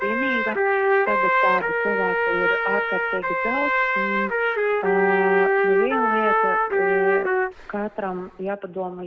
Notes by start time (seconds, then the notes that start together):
0.00 C5
0.55 G4
1.06 C5
1.61 A#4
3.22 C5
4.30 A#4
4.56 G#4
4.84 G4
5.90 A4
6.71 G4
7.24 F#4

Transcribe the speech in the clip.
vienīga. Tagad tādu cilvēku ir ārkārtīgi daudz. Un, uh, nu viena lieta, uh, katram jāpadomā,